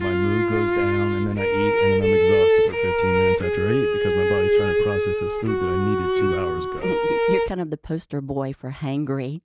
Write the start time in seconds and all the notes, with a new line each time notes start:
0.00 F4
1.37 A#4
2.01 A4
2.71 A#4
3.41 G#4
5.45 F#4
6.81 A#4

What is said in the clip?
My mood goes down, and then I eat, and then I'm exhausted for 15 minutes after I eat because my body's trying to process this food that I needed two hours ago. You're kind of the poster boy for hangry.